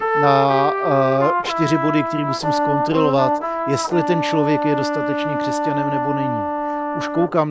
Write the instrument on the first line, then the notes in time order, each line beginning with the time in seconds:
trombone
0.00 A4
0.48 G4
1.20 F4
1.45 E4
2.42 D4
2.93 C4
3.16 D4
3.40 E4
3.90 D4